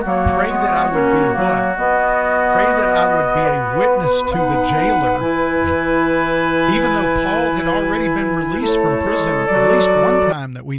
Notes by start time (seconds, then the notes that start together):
0.00 F#3 A#3 F#4
0.07 C#5
0.47 G#3 B3
0.91 A#3 C#4
1.31 F#3 A#3
1.76 B3 D#5
3.46 B4
4.31 D#4 B4 F#5
5.20 E3 E4 G#5
8.60 A3 A4 C#5
9.03 G#3
9.47 F#3 F#4 D5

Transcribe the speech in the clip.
Pray that I would be what? Pray that I would be a witness to the jailer. Even though Paul had already been released from prison at least one time that we